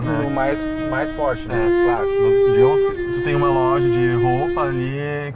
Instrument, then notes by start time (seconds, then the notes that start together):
viola
0.03 D#4
1.50 F4
1.97 G4
2.95 F4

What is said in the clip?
no, né? no mais, mais forte, né? É. Claro. Mas digamos que tu tem uma loja de roupa ali